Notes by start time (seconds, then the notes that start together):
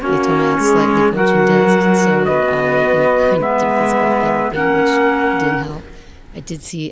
0.00 A#3 C#4 F#4 C#5
0.58 G#3 G#4
1.12 F#3 F#4 A#4 F#5
2.25 B3 B4 D#5
3.38 G#3 B3 E5
4.53 A#3 C#4 A#4 F#5